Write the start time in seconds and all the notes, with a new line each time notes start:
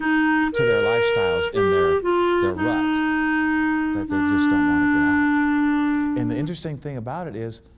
0.00 D#4
0.52 A#4
1.53 G4
2.02 F4
2.54 D#4
4.07 D4